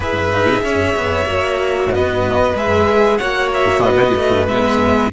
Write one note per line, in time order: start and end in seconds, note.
0.00 0.30 E4
0.00 1.26 G#4
0.00 0.60 B4
0.00 1.93 E5
0.33 0.63 D#4
0.63 0.95 C#4
0.63 1.91 C#5
0.96 1.25 B3
1.25 1.89 A#3
1.25 2.54 F#4
1.89 2.53 B3
1.89 3.18 B4
1.89 2.57 D#5
2.54 3.18 G#3
2.54 3.20 G#4
2.54 3.17 E5
3.17 3.81 A#3
3.17 4.48 F#4
3.17 3.81 C#5
3.17 3.49 F#5
3.53 3.82 E5
3.81 4.13 B3
3.81 5.10 B4
3.81 4.46 D#5
4.15 4.46 A3
4.46 5.10 G#3
4.46 5.10 B3
4.46 5.10 E5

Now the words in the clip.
Att man, man vet så lite om det själv innan. Så att man, vi förbereder ju frågor så gott vi